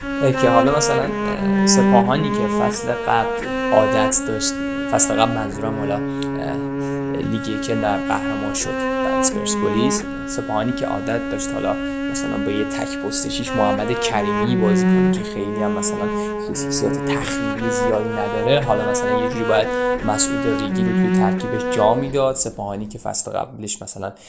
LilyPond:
\new Staff \with { instrumentName = "cello" } { \time 4/4 \tempo 4 = 87 cis'8 c'8 ais8 gis8 g4 gis4 | ais4 c'4 cis'2 | cis2~ cis8 cis'4.~ | cis'8 c'4 gis4 cis'4.~ |
cis'2.~ cis'8 c'8 | ais8 gis8 fis4 gis2 | cis4 cis'8 b8 ais4 b4 | ais8 b8 cis'4 fis4 b4 | }